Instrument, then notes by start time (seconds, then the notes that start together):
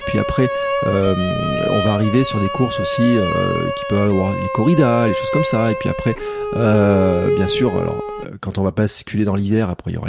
violin
0.00 C#5
1.02 D#5
2.02 C#5
4.09 C5
6.18 G#4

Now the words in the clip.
Puis après, on va arriver sur des courses aussi euh, qui peuvent avoir les corridas, les choses comme ça. Et puis après, euh, bien sûr, alors euh, quand on va basculer dans l'hiver, après il y aura